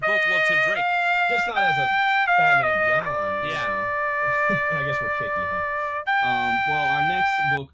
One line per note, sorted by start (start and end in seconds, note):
0.02 0.75 D#5
0.75 1.51 F5
1.55 2.27 G5
2.27 2.62 F5
2.62 3.00 D#5
3.05 6.06 D5
6.06 7.57 G5